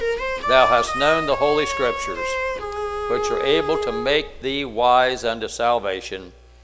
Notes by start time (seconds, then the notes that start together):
0.00 A#4
0.18 C5
0.41 D5
0.86 D#5
1.32 C#5
2.15 C5
2.59 G#4